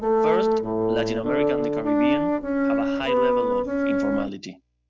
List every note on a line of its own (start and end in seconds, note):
0.00 0.61 A3
0.61 1.22 A2
1.22 1.83 D3
1.83 2.41 D4
2.41 3.03 C#4
3.04 3.65 B3
3.65 4.26 C#4